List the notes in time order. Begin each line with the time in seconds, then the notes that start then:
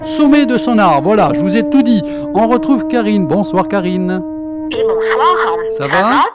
0.00 D#4
1.18 D4
2.35 D#4
4.74 A3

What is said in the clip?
sommet de son art. Voilà, je vous ai tout dit. On retrouve Karine. Bonsoir Karine. Et bonsoir. Ça, va,